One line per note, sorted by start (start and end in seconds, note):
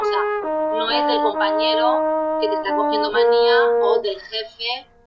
0.00 0.43 G#4
0.43 0.88 D#4
0.89 1.33 D4
1.33 2.66 D#4
2.66 3.11 D4
3.13 4.03 A#3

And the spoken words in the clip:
O sea, no es del compañero que te está cogiendo manía o del jefe